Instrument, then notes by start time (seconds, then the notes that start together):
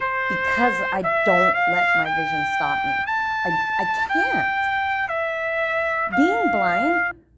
trumpet
0.00 C5
1.03 E5
1.53 F5
2.05 G5
3.06 A5
4.09 G5
5.08 E5
6.11 F5